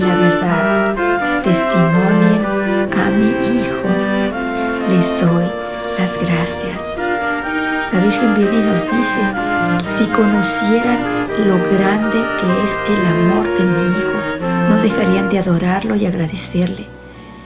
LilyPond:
<<
  \new Staff \with { instrumentName = "clarinet" } { \time 4/4 \tempo 4 = 125 d''4 e''4 f''4 e''4 | d''2 c''2 | d''4 f''4 dis''4 d''4~ | d''2 dis''8 f''4 g''8~ |
g''8 f''4 dis''4 g''4 f''8~ | f''8 dis''8 f''2~ f''8 dis''8~ | dis''1 | cis''8 c''8 cis''4 c''4 ais'4 | }
  \new Staff \with { instrumentName = "trumpet" } { \time 4/4 a'4 ais'4 c''8 d''8 c''4~ | c''4 b'4 g'2~ | g'4 f'2.~ | f'2~ f'8 ais'4.~ |
ais'4 gis'8 g'4 c''4 f'8~ | f'8 ais'8 c''8 ais'4. gis'8 g'8~ | g'4 ais'4 c''2 | ais'2 a'4 f'4 | }
  \new Staff \with { instrumentName = "viola" } { \time 4/4 f'4 g'4 f'8 d'8 e'8 g'8 | a'4 g'8 f'8 e'2 | b4 c'2 ais4~ | ais2~ ais8 f'8 d'8 dis'8~ |
dis'8 d'4 dis'2 d'8~ | d'8 dis'2 d'4 ais8~ | ais4 g'2 f'4~ | f'4 fis'8 dis'8 c'8 cis'16 dis'16 cis'4 | }
  \new Staff \with { instrumentName = "cello" } { \time 4/4 d'4 g4 a8 b8 c'4 | f4 g4 c2 | g4 a2 ais4~ | ais2~ ais8 d'8 ais8 dis'8~ |
dis'8 ais4 c'8 ais8 gis8 g8 gis8 | f8 g8 gis8 ais4 ais,4 dis8~ | dis4 dis'8 d'8 c'8 ais8 a4 | ais4 dis4 f4 ais,4 | }
>>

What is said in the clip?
la verdad. Testimonien a mi Hijo. Les doy las gracias. La Virgen viene y nos dice, si conocieran lo grande que es el amor de mi Hijo, no dejarían de adorarlo y agradecerle,